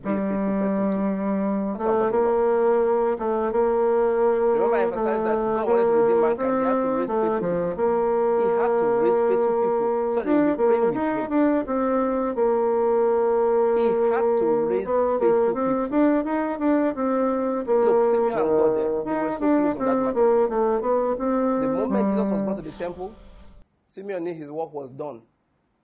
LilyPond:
\new Staff \with { instrumentName = "bassoon" } { \time 4/4 \tempo 4 = 85 g2~ g8 a8 ais4~ | ais8 a8 ais2 a4 | ais4 c'4 a8 f8 ais4~ | ais2~ ais8 d'8 ais8 dis'8 |
d'8 c'4 ais2~ ais8~ | ais4 b8 ais8 c'8 d'8 dis'8 d'8 | c'4 ais4 dis4 dis'8 d'8 | c'8 ais8 a8 b8 c'4 g4 | }